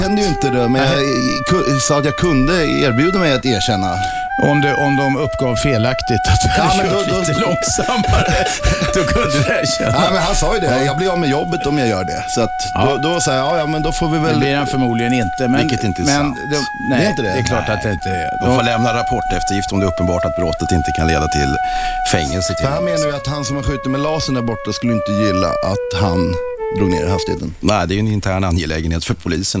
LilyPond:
\new Staff \with { instrumentName = "flute" } { \time 4/4 \tempo 4 = 70 g'4 d''2 e''4 | fis''4 g''4 e''4 fis''4 | e''4 fis''4 d''4 e''4 | fis''1~ |
fis''2. gis''4~ | gis''4 fis''2 e''4 | fis''2 e''8 d''8 cis''4~ | cis''4 d''4 b'4 a'4 | }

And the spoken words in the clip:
erkände ju inte det, men jag ku- sa att jag kunde erbjuda mig att erkänna. Om, det, om de uppgav felaktigt att du Ja, men kört då- då- lite långsammare, då kunde du erkänna. Ja, men han sa ju det, jag blir av med jobbet om jag gör det. Så att Ja. då, då sa jag, ja, men då får vi Det väl... blir han förmodligen inte. Men, Vilket inte är men, sant. De, nej, Det är inte det? Det är klart Nej. att det inte är. De får lämna rapporteftergift om det är uppenbart att brottet inte kan leda till fängelse. Till För han menar ju att han som har skjutit med lasern där borta skulle inte gilla att han drog ner hastigheten. Nej, det är ju en intern angelägenhet för polisen.